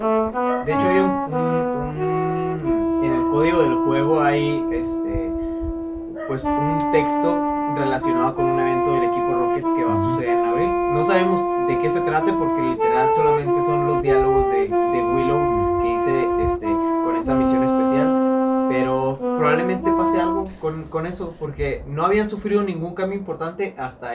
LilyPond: \new Staff \with { instrumentName = "saxophone" } { \time 4/4 \tempo 4 = 94 a8 b8 cis'4 b4 fis'4 | e'1~ | e'2 d'2~ | d'8 e'8 f'2 e'4 |
f'2. e'4 | a'4 f'4 g'4 f'4~ | f'2 e'4 c'4~ | c'2 b4 e'4 | }